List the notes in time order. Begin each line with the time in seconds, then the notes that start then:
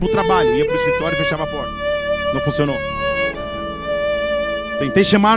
0.03 A4
0.68 B4
1.00 C#5
1.36 D5
2.67 C#5
3.34 D5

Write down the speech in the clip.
para o trabalho, ia para o escritório e fechava a porta. Não funcionou. Tentei chamar